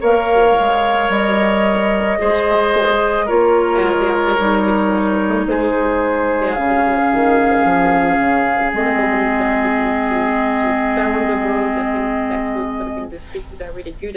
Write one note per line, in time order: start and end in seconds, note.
0.00 0.55 A#3
0.00 2.17 A#4
0.00 2.18 C#5
0.00 1.10 F5
0.59 1.08 G#3
1.08 2.17 G3
1.08 3.28 D#5
2.17 3.29 G#3
2.17 3.27 G#4
2.17 3.25 C5
3.25 3.82 A#3
3.25 4.36 F4
3.25 5.43 A#4
3.25 5.46 C#5
3.82 4.37 G#3
4.39 5.46 G3
4.39 6.56 D#4
5.46 6.55 G#3
5.46 13.12 G#4
5.46 6.53 C5
6.53 7.12 C#3
6.53 8.73 C#4
6.53 8.71 F5
7.12 7.64 D#3
7.64 8.18 F3
8.18 8.72 C#3
8.72 13.08 G#3
8.72 13.10 C4
8.72 13.09 D#5